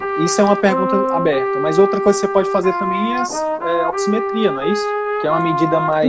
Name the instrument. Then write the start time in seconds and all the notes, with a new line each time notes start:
trombone
0.00 G4
0.67 C4
1.31 G4
2.63 F4
3.32 D#4
3.61 F4
3.93 G4
4.60 G#4
5.27 F4